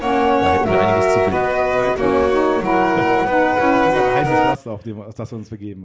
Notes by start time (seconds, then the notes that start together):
0.00 A#3 C#4 C#5 F#5
0.64 F#3 F#4 A#4 E5
1.30 B3 B4 D#5
1.96 A#3 C#4 F#4 C#5
2.30 D#4
2.60 F#3 E4 A#4 F#5
3.24 B3 D#4 B4
3.57 C#4 E4
3.89 D#4 F#4
4.23 B3 D#4 A#4